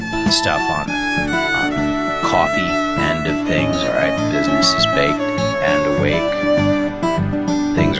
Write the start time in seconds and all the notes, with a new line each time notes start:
0.00 A5
0.87 G#5
1.27 F#5
1.70 E5
3.45 D#5
4.32 E5
5.19 C#5
6.08 D5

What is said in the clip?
stuff on the, on the coffee end of things, all right, the business is baked and awake. Things